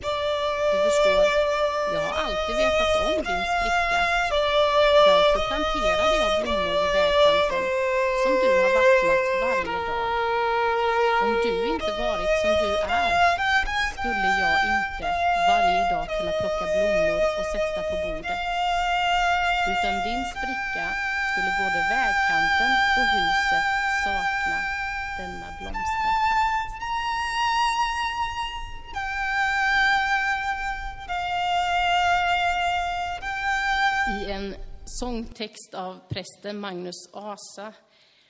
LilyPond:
\new Staff \with { instrumentName = "violin" } { \time 4/4 \tempo 4 = 56 d''2 dis''4 f''4 | d''4 dis''4 d''4 c''4~ | c''4 ais'2 dis''4 | f''8 g''16 gis''16 g''4 f''4 dis''4~ |
dis''4 f''2 g''4~ | g''1 | a''4 ais''2 g''4~ | g''4 f''2 g''4 | }